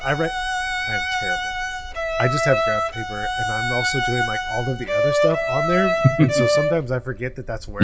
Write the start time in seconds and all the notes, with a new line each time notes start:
0.00 F#5
1.95 E5
2.92 F#5
4.87 D5
5.33 E5
6.28 D5